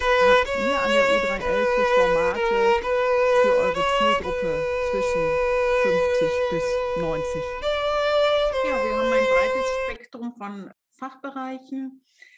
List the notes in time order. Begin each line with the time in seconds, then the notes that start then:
0.00 B4
0.45 C#5
1.40 B4
2.34 A#4
2.83 B4
3.74 C#5
4.23 B4
7.62 D5
8.52 C5